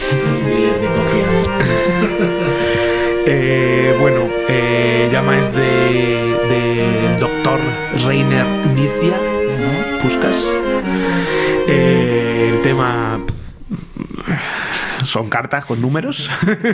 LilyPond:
<<
  \new Staff \with { instrumentName = "violin" } { \time 4/4 \tempo 4 = 144 c''1~ | c''4 d''2.~ | d''16 c''2 d''4.~ d''16~ | d''16 dis''4 f''4 d''4.~ d''16~ |
d''16 dis''4 fis''2 dis''8.~ | dis''4 c''2 f''4~ | f''8 dis''8 cis''8 c''8 ais'4 c''4~ | c''4 ais'2. | }
  \new Staff \with { instrumentName = "violin" } { \time 4/4 g'4 gis'4 ais'4 a'8 ais'8 | c''4 ais'2.~ | ais'16 c''2 ais'4.~ ais'16~ | ais'4~ ais'16 c''4 ais'4.~ ais'16~ |
ais'1~ | ais'4 gis'2. | f'2 ais'2 | a'4 f'2. | }
  \new Staff \with { instrumentName = "viola" } { \time 4/4 dis'2 g'2 | f'1~ | f'1~ | f'16 g'4 f'2~ f'8.~ |
f'16 ais4 dis'2~ dis'8.~ | dis'2. cis'4 | c'4 ais8 c'8 cis'4 fis'4 | f'8 dis'8 cis'2. | }
  \new Staff \with { instrumentName = "cello" } { \time 4/4 c'8 ais8 gis4 e4 f8 g8 | a8 f8 ais2.~ | ais16 a2 ais4 a8.~ | a16 g4 a4 ais4.~ ais16~ |
ais16 fis8 f8 dis2 g8.~ | g4 gis2 cis'4 | a4 ais8 gis8 fis8 f8 dis4 | f4 ais,2. | }
>>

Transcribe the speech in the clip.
mi dealer de confianza. Eh, bueno, eh, Llama es de del doctor Reiner Nisia Puskas. Eh, el tema son cartas con números